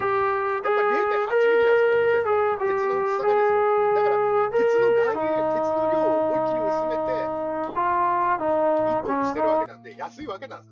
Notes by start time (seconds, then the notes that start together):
0.00 G4
0.64 G#4
1.29 A#4
2.25 G#4
2.59 G4
3.22 G#4
4.51 A#4
5.14 D#4
7.75 F4
8.39 D#4
9.06 C#4
9.35 D#4